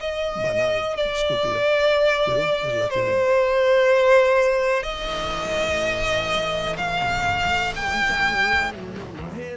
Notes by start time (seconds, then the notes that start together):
0.00 D#5
0.96 D5
2.90 C5
4.83 D#5
6.77 F5
7.75 G5